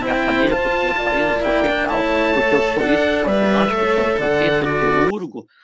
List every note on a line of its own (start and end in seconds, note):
0.00 0.46 C4
0.00 0.46 E4
0.00 0.95 C5
0.06 0.50 G5
0.50 0.96 F4
0.50 1.40 F4
0.50 1.42 A5
0.96 1.87 A#3
0.96 1.89 D5
1.40 1.63 E4
1.40 1.88 G5
1.67 1.89 D4
1.87 2.79 A3
1.87 2.34 E4
1.87 2.78 C#5
1.87 2.79 A5
2.34 3.26 A4
2.78 3.26 D4
2.78 3.71 D5
2.78 3.25 F#5
3.26 3.69 G3
3.26 3.71 B4
3.26 4.19 E5
3.69 4.15 A3
3.69 4.62 A4
3.69 4.18 C#5
4.18 5.10 D3
4.18 4.64 D5
4.18 4.64 F#5
4.62 5.09 F#4
4.62 5.10 A4
4.62 5.10 D5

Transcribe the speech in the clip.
minha família, porque meu país, não sei o que e tal, porque eu sou isso, sou agnóstico, sou não sei o que, sou teúrgo,